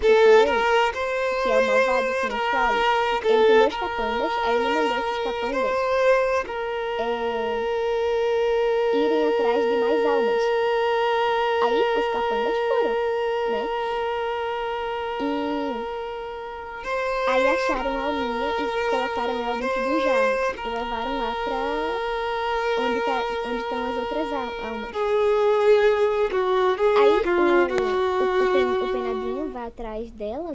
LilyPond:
\new Staff \with { instrumentName = "violin" } { \time 4/4 \tempo 4 = 65 a'8 ais'8 c''4. ais'4 a'8 | ais'2 c''4 ais'4~ | ais'1~ | ais'1~ |
ais'2~ ais'16 c''4 ais'8.~ | ais'4~ ais'16 c''4 ais'4.~ ais'16~ | ais'2. gis'4~ | gis'8 fis'8 gis'8 f'8 fis'2 | }